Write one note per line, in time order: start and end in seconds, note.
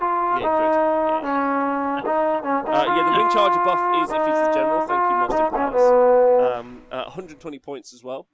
0.00 0.41 F4
0.43 1.22 D#4
1.22 2.03 C#4
2.06 2.42 D#4
2.42 2.63 C#4
2.66 2.86 D#4
2.86 4.09 F4
4.10 4.88 D#4
4.88 5.29 F4
5.31 5.51 D#4
5.55 5.72 C#4
5.72 6.53 B3